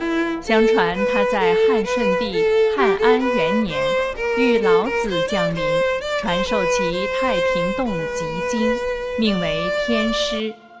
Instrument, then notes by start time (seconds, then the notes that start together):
violin
0.00 E4
0.47 A4
0.94 B4
1.39 A4
1.84 B4
2.32 A4
2.77 G4
2.99 A4
3.19 B4
3.69 C5
4.16 A#4
4.61 A4
4.85 A#4
5.10 C5
5.28 D5
5.55 C5
6.01 D5
6.26 C5
6.46 B4
6.91 C5
7.86 B4
9.25 D5